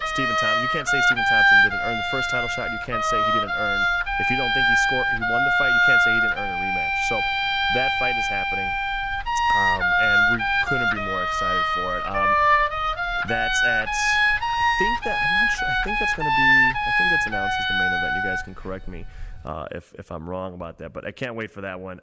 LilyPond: \new Staff \with { instrumentName = "oboe" } { \time 4/4 \tempo 4 = 104 dis''4. f''8 g''4 f''4~ | f''4 dis''4 f''4 g''4~ | g''4 f''2 g''4~ | g''1 |
ais''4 f''4 g''8 f''8 dis''4~ | dis''4 d''4 dis''8 f''8 fis''4 | gis''4 ais''4 gis''4 fis''8 gis''8 | a''4 gis''4 fis''2 | }